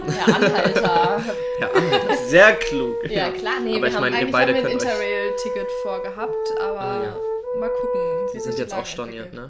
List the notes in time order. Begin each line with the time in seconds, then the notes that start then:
0.00 F#4
0.31 G#4
0.61 A#4
1.24 B4
2.47 A#4
3.09 F#4
4.32 B4
6.17 A4
6.80 G#4
7.12 A4
7.43 B4
8.36 A4